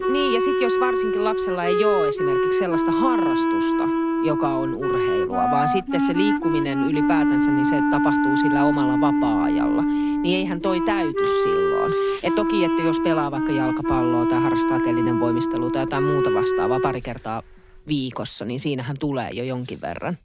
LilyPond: \new Staff \with { instrumentName = "clarinet" } { \time 4/4 \tempo 4 = 113 fis'2. gis'4 | fis'4 e'2.~ | e'4 fis'4 b4 cis'8 d'8 | e'8 cis'8 d'2.~ |
d'1 | e'4 g'2 e'4~ | e'4 dis'4 e'2~ | e'2 fis'2 | }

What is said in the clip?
niin, ja sitten jos varsinkin lapsella ei ole esimerkiksi sellaista harrastusta, joka on urheilua, vaan sitten se liikkuminen ylipäätänsä, niin se tapahtuu sillä omalla vapaa-ajalla. Niin eihän toi täyty silloin. Et toki, että jos pelaa vaikka jalkapalloa tai harrastaa telinen voimistelua tai jotain muuta vastaavaa pari kertaa viikossa, niin siinähän tulee jo jonkin verran.